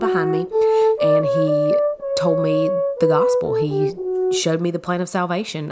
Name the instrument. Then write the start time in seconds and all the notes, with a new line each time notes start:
horn
0.00 F#4
0.51 A4
0.98 D5
1.22 C#5
1.47 D5
1.99 C#5
2.96 B4
3.44 A4
3.69 G4
3.96 F#4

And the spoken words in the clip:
behind me, and he told me the gospel. He showed me the plan of salvation.